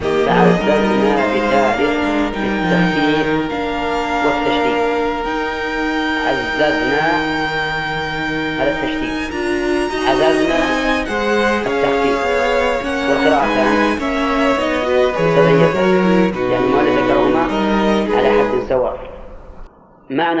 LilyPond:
<<
  \new Staff \with { instrumentName = "violin" } { \time 4/4 \tempo 4 = 103 dis''2 f''2 | g''2 f''2~ | f''4 g''2.~ | g''2.~ g''8 gis''8 |
ais''2 gis''4 fis''4 | f''2 fis''4 gis''4 | e''4 dis''4 cis''2 | b'2 dis''4 b'4 | }
  \new Staff \with { instrumentName = "violin" } { \time 4/4 g'8 gis'8 ais'4 c''4 ais'4~ | ais'1~ | ais'1~ | ais'1~ |
ais'4 dis''2 c''4 | cis''2. b'4 | cis''4. b'4. ais'4 | fis'2 ais'4 gis'4 | }
  \new Staff \with { instrumentName = "viola" } { \time 4/4 ais4 dis'2 d'4 | dis'2 d'2~ | d'4 dis'2.~ | dis'1 |
f'4 fis'4 dis'4 gis'4~ | gis'2 cis'4 dis'4 | cis'4 dis'8 fis'8 gis'4 fis'8 e'8 | dis'1 | }
  \new Staff \with { instrumentName = "cello" } { \time 4/4 dis8 f8 g4 gis4 ais8 gis8 | g8 f8 dis4 ais2~ | ais4 dis'2. | dis2. dis'4 |
d'4 dis'4 c'4 gis4 | cis'4 b4 ais4 gis4 | ais4 b4 e4 fis4 | b,2 g4 gis4 | }
>>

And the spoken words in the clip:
فعززنا بثالث بالتخفيف والتشديد. عززنا هذا التشديد. عززنا التخفيف. والقراءتان سبعيتان لأن المؤلف ذكرهما على حد سواء. معنى